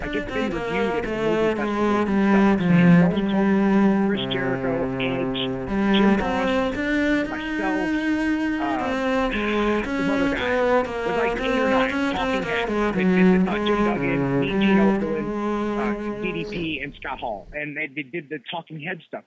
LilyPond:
\new Staff \with { instrumentName = "cello" } { \time 4/4 \tempo 4 = 116 d'8 c'8 ais4 a4 gis4 | g4 f4 g2 | c2. g4 | c'4 d'4 dis'2~ |
dis'4 c'4 gis4 cis'4 | b4 ais4 c'4 cis'8 c'8 | ais8 gis8 fis4 gis4 cis4 | g4 gis2. | }